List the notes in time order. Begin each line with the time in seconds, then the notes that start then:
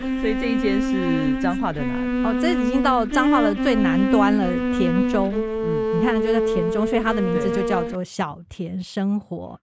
0.00 C4
1.78 B3
3.11 D4
3.55 C4
4.41 B3
5.31 A3
7.06 A#3